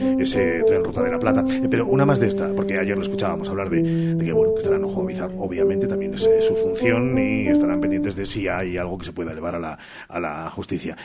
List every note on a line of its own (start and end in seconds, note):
0.00 0.31 C4
0.33 0.59 B3
0.59 0.90 A3
0.96 1.26 B3
1.26 1.85 C4
1.85 3.70 G3
3.70 4.32 E3
4.32 4.63 A3
4.64 4.95 G3
4.95 5.56 F#3
5.56 6.18 G3
6.20 6.80 A3
6.80 7.10 B3
7.12 7.43 C4
7.45 8.07 D4